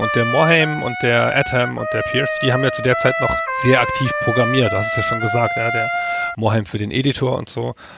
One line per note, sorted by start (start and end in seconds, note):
0.00 0.58 D5
0.59 1.74 F#5
1.76 2.90 D#5
2.90 3.46 E5
3.46 4.04 C5
4.04 4.62 D5
4.62 5.19 E5
5.19 6.35 F5